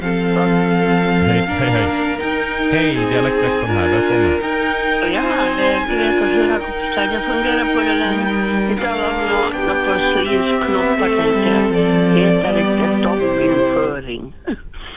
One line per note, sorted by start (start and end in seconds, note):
0.00 1.46 F3
0.00 1.48 C4
0.00 1.47 A4
0.00 2.19 F5
1.46 2.19 A#3
1.46 2.17 D4
1.46 2.93 A#4
2.17 3.63 D#4
2.17 2.95 D#4
2.17 2.92 G5
2.94 3.66 C4
2.94 3.66 G#4
2.94 4.40 G#5
3.66 4.39 D4
3.66 4.40 F4
3.66 5.13 A#4
4.40 5.87 D#4
4.40 5.11 D#4
4.40 5.14 G5
5.11 5.84 C4
5.11 5.86 C5
5.11 6.59 G#5
5.87 6.59 D4
5.87 6.60 F4
5.87 9.15 A#4
6.59 8.04 D#4
6.59 8.79 D#4
6.59 8.77 G5
8.04 8.77 G3
8.77 9.52 A#3
8.77 10.27 D4
8.77 9.50 F5
9.15 9.52 G#4
9.52 10.25 B3
9.52 10.98 G4
9.52 10.25 G5
10.25 10.61 C4
10.25 12.47 C4
10.25 11.71 E5
10.61 10.97 B3
10.97 11.34 A3
10.97 12.44 A4
11.34 11.69 G3
11.69 12.42 F3
11.69 13.19 D5
12.45 13.16 G3
12.45 13.20 B3
12.45 13.91 G4
13.16 13.89 C3
13.16 13.94 E4
13.16 13.92 C5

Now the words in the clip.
Tack. Hej, hej, hej. Hej, Dialektväktaren här, välkommen. Ja, det är Greta från Jakobstad. Jag funderar på det där ni, ni talar om några no porslinsknoppar, tänkte jag att heter inte toppinföring?